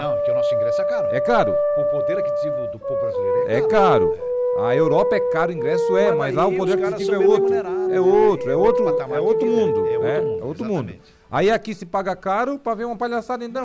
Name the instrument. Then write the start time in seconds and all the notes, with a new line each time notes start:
horn
0.00 D5
2.81 C#5
3.13 B4
3.48 A4
4.18 B4
5.55 A#4
6.25 F#4
6.96 G4
7.63 F#4
8.36 B4
9.06 A4